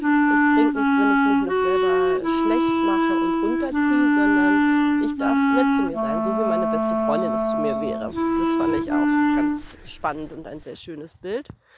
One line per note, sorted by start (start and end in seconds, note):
0.00 0.72 D4
0.72 1.46 C#4
1.46 2.20 F#4
2.21 3.69 E4
3.70 5.16 D4
5.16 5.90 C#4
5.92 8.12 A3
8.12 8.85 E4
8.85 9.59 D4